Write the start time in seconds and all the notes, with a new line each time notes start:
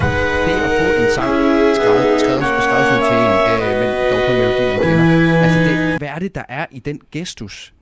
0.00 G#3 D#4 B4 F#5
0.59 A#4
1.18 C#4 E4 G#4 E5
1.77 B3 D#4
2.40 A#3 C#4 C#5 F#5
3.00 E5
3.58 B3 F#4 B4 D#5
4.81 E3 E4 G#5
5.40 D#4